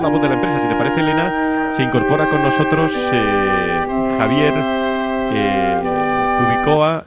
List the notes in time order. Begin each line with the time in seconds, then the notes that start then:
0.00 D4 F4 A#4 G#5
0.96 D#4 G5
1.96 G4 C5
2.92 B3 D5
3.87 C4 C5 E5
5.34 F5
5.81 B3 D5 G5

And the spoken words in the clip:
la voz de la empresa. Si te parece, Elena, se incorpora con nosotros eh, Javier eh, Zubicoa